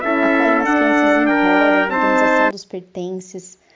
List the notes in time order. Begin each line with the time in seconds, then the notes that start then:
0.00 C#4 E4 A4 E5
0.62 D4 F#5
1.26 A#4 G5
1.89 C4 D#4 C5 A5